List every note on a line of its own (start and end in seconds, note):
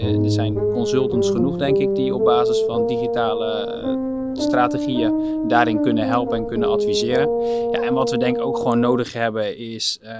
0.00 0.54 G#2
0.55 1.09 G#3
1.10 1.36 G3
1.36 1.63 F3
1.65 2.17 G3
2.17 2.72 A3
2.72 3.82 A#3
3.82 4.37 C4
4.38 4.92 D4
4.94 5.74 D#4
5.74 6.00 D4
6.00 6.26 C4
6.26 6.53 A#3
6.54 7.09 G#3
7.10 9.01 A#3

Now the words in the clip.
Er zijn consultants genoeg, denk ik, die op basis van digitale strategieën daarin kunnen helpen en kunnen adviseren. Ja, en wat we denk ik ook gewoon nodig hebben is uh,